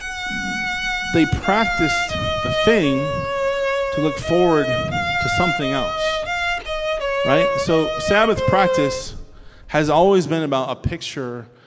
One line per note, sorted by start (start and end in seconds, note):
0.00 1.40 F#5
1.42 2.08 F5
2.08 2.78 D#5
2.82 4.21 C#5
4.21 4.91 D#5
4.91 5.60 F5
5.60 6.25 D#5
6.25 6.60 F5
6.65 6.99 D#5
6.99 7.67 C#5
7.67 8.35 D#5
8.35 9.05 C5